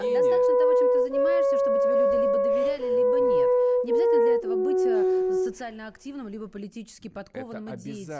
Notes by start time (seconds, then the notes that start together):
0.00 B4
1.10 C#5
2.79 B4
3.87 A#4
4.42 F#4